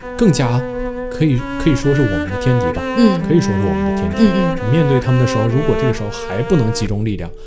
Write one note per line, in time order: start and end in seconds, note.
0.01 1.37 B3
1.37 1.82 C#4
1.82 2.28 D4
2.29 2.75 B3
2.75 3.20 C4
3.20 4.11 G3
4.12 4.57 C4
4.57 5.03 B3
5.04 5.49 C4
5.49 5.95 A3
5.95 6.86 A#3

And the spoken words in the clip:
更加可以可以说是我们的天敌吧，嗯可以说是我们的天敌。嗯嗯面对他们的时候，如果这个时候还不能集中力量，